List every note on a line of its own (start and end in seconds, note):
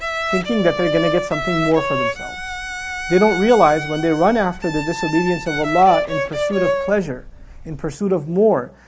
0.00 0.43 E5
0.45 1.30 D5
1.31 1.73 E5
1.74 2.15 C#5
2.15 4.60 F#5
4.61 5.46 A5
5.46 5.63 F#5
5.63 5.85 E5
5.86 6.07 D5
6.08 6.29 C#5
6.32 6.52 D5
6.52 6.95 C#5